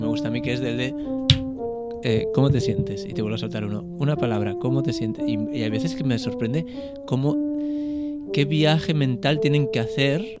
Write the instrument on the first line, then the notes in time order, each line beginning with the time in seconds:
tuba
0.00 D4
1.04 C4
1.58 A#3
2.04 A3
2.58 G3
3.11 F3
4.16 F4
4.63 E4
5.17 D4
5.69 C4
6.21 B3
6.73 C#4
7.25 D4
8.27 G3
9.33 A3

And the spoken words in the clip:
me gusta a mí, que es del de eh, ¿cómo te sientes? Y te vuelvo a soltar uno. Una palabra, ¿cómo te sientes? Y, y hay veces que me sorprende cómo qué viaje mental tienen que hacer